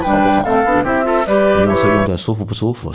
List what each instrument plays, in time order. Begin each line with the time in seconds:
0.00 bassoon G3, clarinet D4, oboe B4, flute G5
0.43 bassoon A3, clarinet C4, oboe A4, flute F5
0.64 bassoon B3, clarinet D4
0.83 bassoon C4, clarinet E4, oboe G4, flute E5
1.02 clarinet F4, oboe A4
1.26 bassoon G3, clarinet G4, oboe B4, flute D5
1.66 bassoon E3, oboe C#5, flute E5